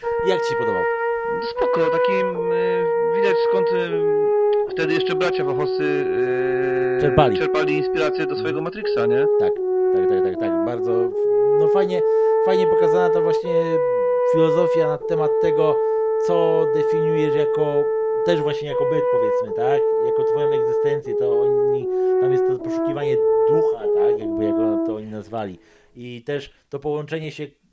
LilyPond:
\new Staff \with { instrumentName = "horn" } { \time 4/4 \tempo 4 = 77 ais'2 b'4 ais'4~ | ais'4 gis'4 fis'2~ | fis'2.~ fis'16 gis'8.~ | gis'16 fis'4 e'8 fis'8 gis'4 a'8.~ |
a'4~ a'16 b'2 a'8.~ | a'1 | b'4 a'2 gis'4 | fis'4 e'8 a'4 gis'8 e'4 | }